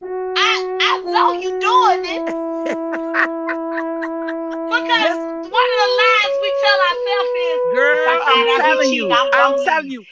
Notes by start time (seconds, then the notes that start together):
0.01 F#4
1.04 F4
1.39 F#4
2.06 E4
5.51 B4
6.20 C#5
6.91 B4
8.27 A#4
8.61 C5
8.98 C#5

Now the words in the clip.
"I I know you doing it." Because Just- one of the lies we tell ourselves is, girl, If I find I'm telling you, I'm I'm telling you.